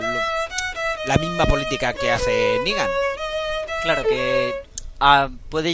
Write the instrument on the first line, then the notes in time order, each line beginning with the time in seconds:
violin
0.00 E5
0.50 F#5
0.75 E5
0.96 D#5
1.96 C#5
2.18 B4
2.69 C#5
3.16 D#5
3.67 E5
4.03 A4
4.15 C#5